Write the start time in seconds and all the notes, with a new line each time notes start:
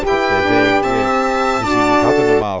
0.00 G4 B4
0.06 E4 G5
0.43 D4
0.82 C4 E5 A5
1.63 D4 F#4 D5
2.04 A4